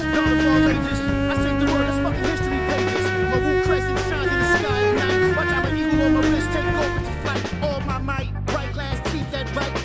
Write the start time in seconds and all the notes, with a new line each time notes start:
0.00 D#4
0.73 C#4
2.15 F#4
4.24 F4
4.59 G#4
4.98 F#4
5.30 F4
5.68 D#4
6.37 F4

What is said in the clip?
dawn of all ages. I saved the world, that's fucking history pages. My Wu crescent shines in the sky at night. Watch out my eagle on my wrist take off into flight. All my might, bright glass teeth that bite.